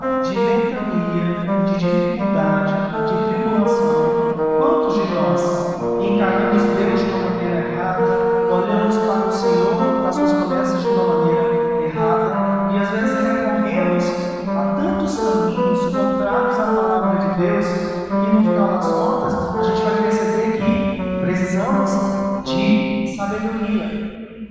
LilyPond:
\new Staff \with { instrumentName = "bassoon" } { \time 4/4 \tempo 4 = 83 c'8 ais8 gis4 g8 f8 g4 | a4 ais4 dis4 f4 | ais,2. ais4 | a4 ais8 c'8 d'8 c'8 ais4~ |
ais8 a8 g4 c'4 f4 | g4 a8 b8 c'8 b8 a8 g8 | f4 g8 f8 e4 a4~ | a8 g8 fis4 g4 c4 | }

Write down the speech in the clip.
de ventania, de dificuldade, de tribulação, quantos de nós encaramos Deus de uma maneira errada, olhamos para o Senhor, para as suas promessas de uma maneira errada e às vezes recorremos a tantos caminhos contrários à palavra de Deus que no final das contas a gente vai perceber que precisamos de sabedoria.